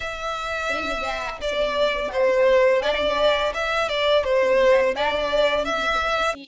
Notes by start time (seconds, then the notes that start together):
0.00 E5
1.40 D5
2.12 C5
2.82 D5
3.54 E5
3.88 D5
4.24 C5
4.96 D5
5.65 E5